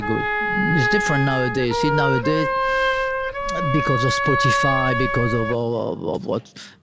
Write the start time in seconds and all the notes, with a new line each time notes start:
0.00 G#4
1.68 A#4
2.23 C5
3.33 C#5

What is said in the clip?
good. It's different nowadays. See, nowadays because of Spotify, because of, of, of what